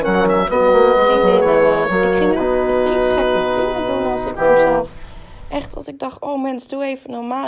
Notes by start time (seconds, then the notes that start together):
0.00 F#3 C#4 A#4 F#5
0.28 E5
0.46 B3 F#4 D#5
0.72 A#3
0.96 G#3 G#4
1.22 F#3
1.40 E3 C#5
1.89 F#3 A#3 F#4
2.34 B2 D#4 B4
4.35 E3 B3 E4 G4